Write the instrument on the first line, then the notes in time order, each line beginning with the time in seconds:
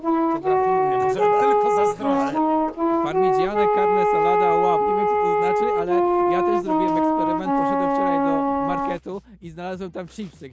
saxophone
0.00 E4
0.40 F#4
1.15 G#4
1.98 C#4
2.31 D#4
2.73 E4
3.09 F#4
3.50 G#4
5.84 F4
6.62 D#4
7.40 C#4